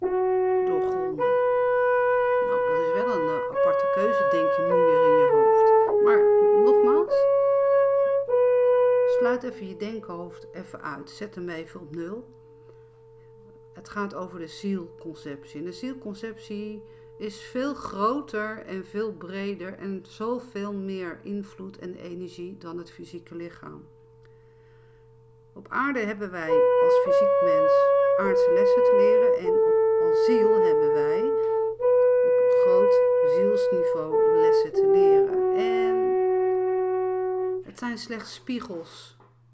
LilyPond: \new Staff \with { instrumentName = "horn" } { \time 4/4 \tempo 4 = 51 fis'4 b'2 cis''4 | b'8 a'8 gis'4 cis''4 b'4 | a'1~ | a'1~ |
a'1~ | a'2~ a'8 b'8 cis''4 | b'4 a'2 b'4~ | b'4 a'8 g'8 fis'2 | }